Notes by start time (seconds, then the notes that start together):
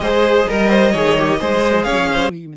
0.00 G#3 G#4 C5 D#5
0.48 G3 A#4
0.69 C5
0.91 D#3 G#4 C#5
1.18 G4
1.39 G#3 G#4 C5
1.83 C#4 C#5 F5
2.12 C5